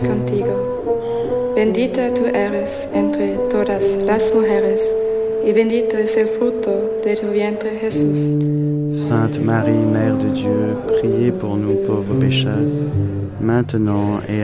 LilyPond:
\new Staff \with { instrumentName = "tuba" } { \time 4/4 \tempo 4 = 144 b,4 b4 ais4 b4 | fis4 b4 cis'4 d'4 | b4 g4 a2~ | a1~ |
a2. d4~ | d2. d'4 | c'4 b4 a8 g8 fis4 | g4 c4 d4 g,4 | }